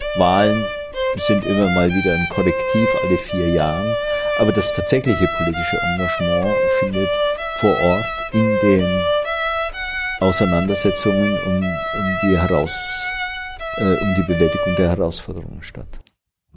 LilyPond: \new Staff \with { instrumentName = "violin" } { \time 4/4 \tempo 4 = 128 d''2 c''8 d''8 dis''8 f''8 | g''4 c''2 d''4~ | d''2~ d''8. e''4 f''16~ | f''8. e''8 d''8 c''4 d''4 e''16~ |
e''4.~ e''16 c''4 d''4 e''16~ | e''8. fis''4 e''4 d''4~ d''16~ | d''8. e''2~ e''16 fis''4~ | fis''4 e''4. d''4. | }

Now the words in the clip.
Wahlen sind immer mal wieder ein Korrektiv alle vier Jahren, aber das tatsächliche politische Engagement findet vor Ort in den Auseinandersetzungen um, um die heraus, äh, um die Bewältigung der Herausforderungen statt.